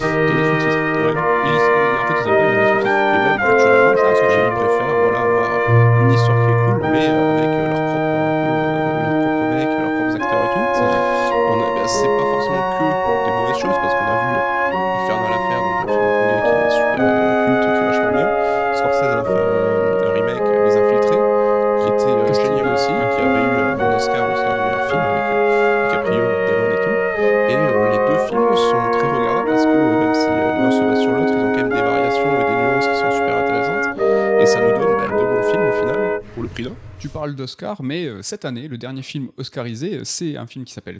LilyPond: <<
  \new Staff \with { instrumentName = "trumpet" } { \time 4/4 \tempo 4 = 53 dis''4 d''4 dis''8 g''8 f''8 dis''8 | d''2 g''2~ | g''4 gis''4 ais''2 | gis''4 ais''4 gis''4 fis''4 |
f''4 dis''2. | f''4 fis''4 f''4 dis''4~ | dis''4 cis''4 fis''2 | f''2 dis''8. cis''16 b'4 | }
  \new Staff \with { instrumentName = "horn" } { \time 4/4 ais'2. c''4 | ais'1~ | ais'4 cis''2.~ | cis''2 c''8 d''8 dis''4~ |
dis''8 cis''4. c''2 | cis''1 | c''4 ais'2 gis'4~ | gis'2 ais'4 gis'4 | }
  \new Staff \with { instrumentName = "trombone" } { \time 4/4 g'4 f'4 dis'8 d'8 c'8 f'8~ | f'2 dis'2~ | dis'4 f'2 fis'4 | f'4 fis'8 f'8 dis'4 gis'4~ |
gis'4 ais'4 gis'2~ | gis'4 fis'4 gis'4 ais'4 | gis'8 fis'8 f'4 dis'2 | cis'2 ais4 dis'4 | }
  \new Staff \with { instrumentName = "tuba" } { \time 4/4 dis4 ais4 g4 a4 | ais4 ais,4 dis2 | dis'4 cis'8 b8 ais8 gis8 fis8 ais8 | cis'4 fis4 gis8 ais8 c'4 |
cis'4 fis4 gis2 | cis'8 c'8 ais4 gis4 fis4 | gis4 ais4 dis'4 c'4 | cis'2 g4 gis4 | }
>>